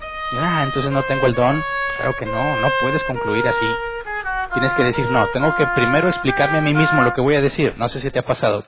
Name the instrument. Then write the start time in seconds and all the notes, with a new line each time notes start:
oboe
0.00 D#5
0.90 C5
1.32 C#5
2.24 C5
3.14 A#4
4.05 G#4
4.24 F#4
4.50 F4
4.91 A#4
5.39 F4
6.25 G4
6.73 F4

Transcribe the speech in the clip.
Ah, entonces no tengo el don. Claro que no, no puedes concluir así. Tienes que decir, no, tengo que primero explicarme a mí mismo lo que voy a decir. No sé si te ha pasado.